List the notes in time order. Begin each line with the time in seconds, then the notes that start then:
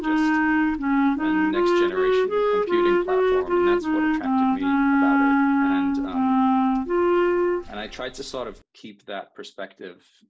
0.00 D#4
0.78 C#4
1.16 D#4
1.52 F4
1.92 F#4
2.28 G#4
2.66 F4
3.04 F#4
3.47 F4
3.80 D#4
4.21 C4
4.57 C#4
6.10 C4
6.86 F4